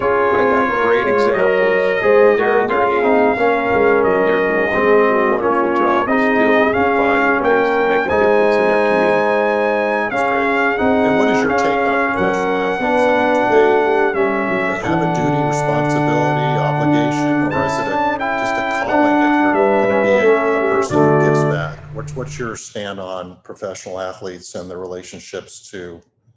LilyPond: <<
  \new Staff \with { instrumentName = "trumpet" } { \time 4/4 \tempo 4 = 89 cis''2 dis''2 | f''2 dis''2 | cis''4 dis''4 f''4 g''4 | gis''2. f''4 |
fis''4 f''4 fis''2~ | fis''4 e''4 fis''2~ | fis''2 a''4 g''4 | fis''4 e''2 d''4 | }
  \new Staff \with { instrumentName = "horn" } { \time 4/4 gis'4 ais'8 cis''4. c''8 ais'8 | gis'4 ais'2 gis'8 fis'8 | f'4 gis'2 ais'4 | c''2. gis'4~ |
gis'2 ais'4 b'4 | fis'8 g'8 a'2.~ | a'1~ | a'4 b'4 a'8 g'8 fis'4 | }
  \new Staff \with { instrumentName = "trombone" } { \time 4/4 f'2 ais'4 gis'8 fis'8 | f'8 dis'8 cis'2 c'4 | cis'4 dis'4 cis'2 | dis'2. cis'4 |
dis'4 cis'2 d'4~ | d'4 cis'4 d'2~ | d'2 e'8 d'8 e'4 | d'4. cis'16 b16 cis'4 a4 | }
  \new Staff \with { instrumentName = "tuba" } { \time 4/4 cis'8 c'8 ais8 gis8 fis4 gis4 | cis'8 c'8 ais8 gis8 fis4 gis4 | ais4 c'4 cis'4 ais4 | gis2. cis'4 |
c'4 cis'4 fis4 b4 | a4 g8 fis8 e8 d4.~ | d4 d'4 cis'2 | d'4 g4 a4 d4 | }
>>